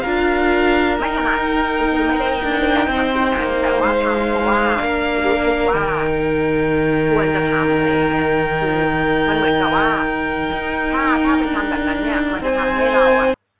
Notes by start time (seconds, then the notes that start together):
0.00 D4 F4 A#4 F5
0.99 D#4 G5
2.43 D4
2.87 C4 C5
3.36 A#3
3.82 G#3 F5
4.76 A#3 D4 A#4
5.73 D#3 D#4 G5
10.51 D#4
11.44 D4
12.40 C4 C5 G#5